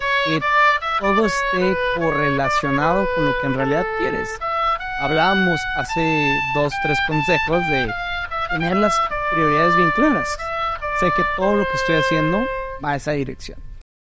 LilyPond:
\new Staff \with { instrumentName = "oboe" } { \time 4/4 \tempo 4 = 150 cis''4 d''4 e''8 d''8 cis''4 | b'4 cis''4 d''8 cis''8 b'4~ | b'4 a'2 e''4 | fis''2~ fis''8. a''4~ a''16~ |
a''8. g''4 a''4 g''4 f''16~ | f''8. e''8 f''16 g''16 e''4 d''4~ d''16~ | d''2 e''4 d''4~ | d''8 c''2.~ c''8 | }